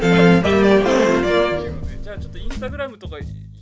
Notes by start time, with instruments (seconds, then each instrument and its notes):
0.00 cello F3, viola C4, violin A4 F5
0.42 cello G3, viola A#3, violin G4 E5
0.62 violin D5
0.82 cello A3, viola C4, violin C5
1.05 violin F4
1.22 cello A#3, viola A#3, violin D5